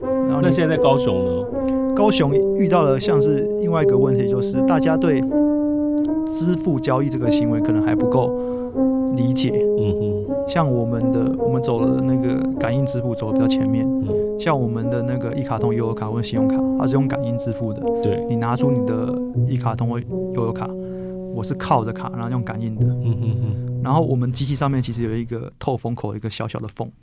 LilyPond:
\new Staff \with { instrumentName = "tuba" } { \time 4/4 \tempo 4 = 79 c'4 b4 c'4 g4 | gis4 g4 c'4 d'4 | dis'4. d'8 dis'8 b4 c'8~ | c'8 gis4 cis'4 c'8 ais8 c'8~ |
c'8 cis'4 c'4 gis4 cis'8~ | cis'8 gis4 c'4 cis'4 ais8~ | ais8 b4 b,4 fis4.~ | fis2 b,2 | }